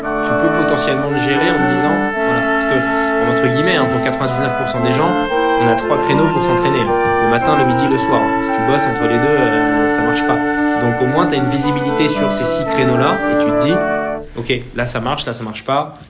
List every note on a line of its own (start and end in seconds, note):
0.00 1.32 D3
0.00 1.06 A3
0.00 1.07 F#4
0.00 1.07 D5
1.07 2.13 D4
1.07 4.23 A4
1.07 2.12 F#5
1.33 1.57 E3
1.57 1.83 F#3
1.84 2.11 G3
2.12 4.20 A3
2.12 3.68 C#4
2.12 5.00 E5
3.68 4.21 C4
4.20 4.73 G#3
4.20 4.74 B3
4.20 4.74 B4
4.74 5.28 A3
4.74 5.01 C4
4.74 6.05 C5
5.00 5.27 D4
5.00 5.26 F5
5.28 5.78 A#3
5.28 5.80 E4
5.28 5.81 G5
5.78 6.04 A3
5.78 7.38 F4
5.78 6.85 A5
6.05 6.32 G3
6.05 6.32 A#4
6.32 6.84 F3
6.32 6.61 C5
6.61 6.85 A4
6.85 7.38 A#3
6.85 7.38 D5
6.85 7.89 G5
7.38 7.91 C4
7.38 8.96 E4
7.38 7.66 C5
7.67 7.90 A#4
7.89 8.96 C#4
7.89 11.59 A4
7.89 8.41 A5
8.47 8.92 G5
8.92 9.49 D4
8.92 12.64 D4
8.92 12.08 F#5
9.50 10.55 D3
10.55 11.32 D4
11.32 11.58 C#4
11.61 11.85 B3
11.61 12.65 B4
11.85 12.12 A3
12.13 12.39 G3
12.13 13.17 E5
12.39 12.65 E3
12.64 13.18 A3
12.64 13.17 C#4
12.64 12.91 A4
12.92 13.45 G4
13.17 14.25 D3
13.17 13.69 D4
13.17 14.23 D5
13.46 13.67 E4
13.67 14.22 A3
13.67 14.20 F#4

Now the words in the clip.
tu peux potentiellement le gérer en te disant, voilà, parce que en entre guillemets, hein, pour 99% des gens, on a trois créneaux pour s'entraîner, hein. le matin, le midi, le soir. hein. Si tu bosses entre les deux, euh, ça marche pas. Donc au moins, tu as une visibilité sur ces six créneaux-là et tu te dis, ok, là ça marche, là ça marche pas,